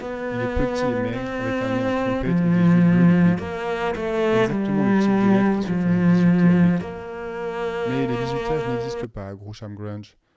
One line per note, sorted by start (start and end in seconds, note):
0.00 1.13 B3
1.13 2.25 C4
2.25 3.38 F3
3.38 3.94 A#3
3.95 4.49 A3
4.49 5.62 G3
5.67 6.80 F3
6.80 9.05 A#3